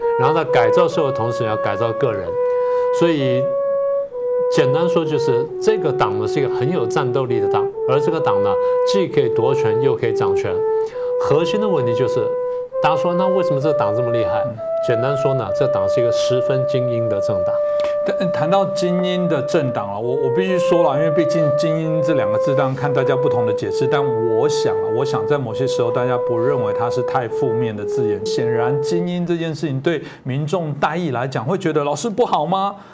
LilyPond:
\new Staff \with { instrumentName = "horn" } { \time 4/4 \tempo 4 = 66 ais'8 b'8 cis''4. b'4 cis''8~ | cis''8 b'4 ais'8 fis'2 | g'8 a'8 b'4 a'4 g'8 a'8 | b'2 c''4 d''4 |
e''4 d''2.~ | d''2 ais'8 c''8 d''4 | c''4 b'4 a'2 | b'2 a'8 gis'8 a'4 | }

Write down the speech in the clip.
然后在改造社会同时，要改造个人。所以。简单说就是这个党呢是一个很有战斗力的党，而这个党呢既可以夺权又可以掌权。核心的问题就是，大家说那为什么这个党这么厉害？简单说呢，这党是一个十分精英的政党。但谈到精英的政党啊，我我必须说了，因为毕竟精英这两个字，当然看大家不同的解释。但我想啊，我想在某些时候大家不认为它是太负面的字眼。显然，精英这件事情对民众大意来讲，会觉得老师不好吗？